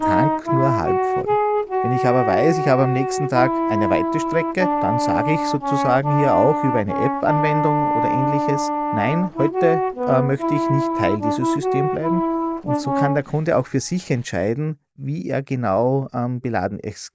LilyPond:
\new Staff \with { instrumentName = "saxophone" } { \time 4/4 \tempo 4 = 145 dis'4 e'4 fis'4 gis'4 | fis'1 | e'2. d'4~ | d'4. cis'4 d'4.~ |
d'8 cis'4 d'2~ d'8~ | d'2~ d'8 e'8 fis'4 | b4 e'2 d'8 e'8 | fis'4 e'4. d'8 cis'4 | }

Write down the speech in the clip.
Tank nur halb voll. Wenn ich aber weiß, ich habe am nächsten Tag eine weite Strecke, dann sage ich sozusagen hier auch über eine App-Anwendung oder ähnliches, nein, heute äh, möchte ich nicht Teil dieses Systems bleiben. Und so kann der Kunde auch für sich entscheiden, wie er genau ähm, beladen ist.